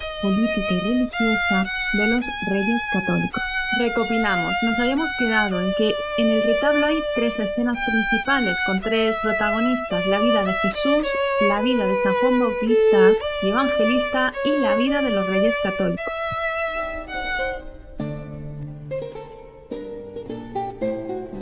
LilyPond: \new Staff \with { instrumentName = "violin" } { \time 4/4 \tempo 4 = 109 dis''2 f''4 fis''4 | gis''2 fis''4 f''4~ | f''4 fis''4 d''2~ | d''2 g''4 fis''4 |
e''2 d''4 e''8 d''8 | cis''4 b'2 a'4 | d''2 cis''4 d''4~ | d''4 e''2 fis''4 | }